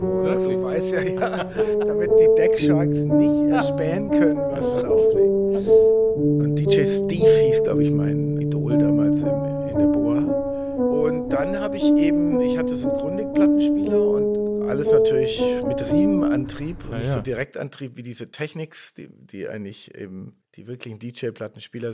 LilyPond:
\new Staff \with { instrumentName = "tuba" } { \time 4/4 \tempo 4 = 117 fis2. gis4 | a4 d4 d'4 cis'4 | d'8 cis'8 b8 a8 g4 a4 | d4 g4 a4 d4~ |
d4 d'4 cis'4 d'4 | cis'4 b4 cis'4 d'4 | b4 cis'4 d'4 gis4~ | gis4 a4 b8 cis'8 d'4 | }